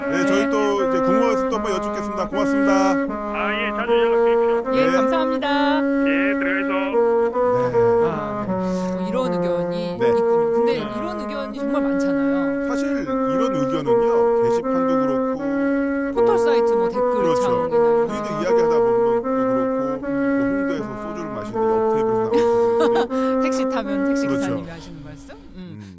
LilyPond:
\new Staff \with { instrumentName = "bassoon" } { \time 4/4 \tempo 4 = 78 cis'4 c'4 gis4 cis'4 | gis4 ais4 c'4 cis'4~ | cis'4 ais8 b8 ais8 gis8 fis4 | f4 ais4 gis4 cis'4~ |
cis'4 c'4 ais4 c'4 | cis'4 ais4 b4 ais8 gis8 | ais4 c'4 cis'4 gis4 | a4 ais4 c'4 cis'4 | }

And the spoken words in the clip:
예, 네. 저희 또 이제 궁금한 것또 한번 여쭙겠습니다. 고맙습니다. 아, 예, 자주 연락 주십시오. 예, 네. 감사합니다. 예, 들어가서. 네. 아, 네. 어, 이런 의견이 네. 있군요. 근데 네. 이런 의견이 정말 많잖아요. 사실 이런 의견은요 게시판도 그렇고 포털 뭐, 사이트 뭐 그렇죠. 댓글창이나 이런 흔히도 데서 이야기하다 보면도 그렇고 음. 뭐 홍대에서 소주를 마시는데 옆 테이블에서 나오는 들리는 소리. 택시 타면 택시 그렇죠. 기사님이 하시는 말씀? 음, 음.